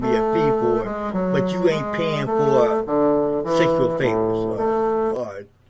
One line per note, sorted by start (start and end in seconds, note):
0.01 0.84 A3
0.84 1.12 G#3
1.12 1.69 F#3
1.69 2.25 G#3
2.25 2.83 A3
2.86 3.43 D3
3.43 4.00 E3
4.00 4.57 A2
4.57 5.14 A3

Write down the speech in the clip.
be a fee for, but you ain't paying for sexual favors or or